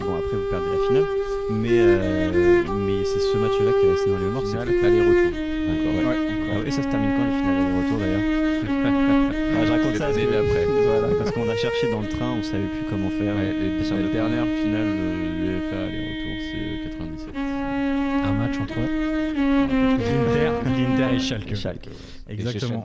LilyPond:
\new Staff \with { instrumentName = "viola" } { \time 4/4 \tempo 4 = 90 g'2~ g'8 f'8 dis'8 f'8 | g'2. f'4 | dis'2 cis'2 | dis'4 cis'4 dis'4 gis'4~ |
gis'4 ais'4 dis'2~ | dis'1~ | dis'2 cis'2 | dis'4 cis'8 c'8 ais4 c'4 | }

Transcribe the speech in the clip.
bon après vous perdez la finale, mais euh, mais c'est ce match-là qui est resté dans les mémoires. Finale, aller-retour. Encore. Ouais. Ouais, encore. Ah ouais, et ça se termine quand les finales aller-retour d'ailleurs Ah, Je raconte ça parce d'après. voilà parce qu'on a cherché dans le train, on savait plus comment faire. Ouais, les- la de dernière finale de UEFA aller-retour, c'est euh, 97. Un match entre Je me rappelle plus. Inter, l'Inter et Schalke. Et Schalke. Exactement.